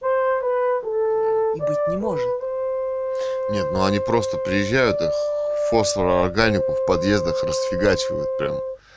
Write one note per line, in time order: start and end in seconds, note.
0.01 0.41 C5
0.41 0.81 B4
0.83 1.59 A4
1.59 1.99 D5
2.01 2.39 B4
2.39 4.79 C5
4.80 6.40 D5
6.40 8.79 C5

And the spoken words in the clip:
да. и быть не может. Нет, ну они просто приезжают, их фосфороорганику в подъездах расфигачивают прям.